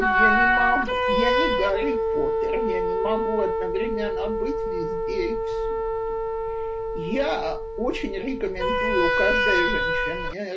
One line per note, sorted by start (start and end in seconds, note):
0.00 0.85 F#4
0.87 1.72 B4
1.72 8.58 A4
8.59 10.31 B4